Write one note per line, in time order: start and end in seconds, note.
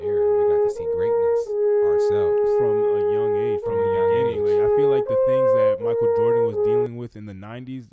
0.00 0.72 G#4
0.75 1.46 A#4
1.46 3.62 G#4
3.62 4.32 A#4
4.32 5.05 G#4
5.05 5.78 C5
5.80 6.52 A#4
6.52 6.86 G#4